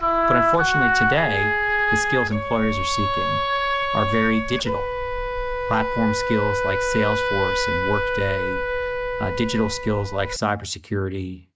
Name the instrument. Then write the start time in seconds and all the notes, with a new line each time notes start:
oboe
0.00 E4
0.57 F#4
1.15 G#4
2.31 C#5
4.65 B4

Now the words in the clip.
But unfortunately, today, the skills employers are seeking are very digital. Platform skills like Salesforce and Workday, uh, digital skills like cybersecurity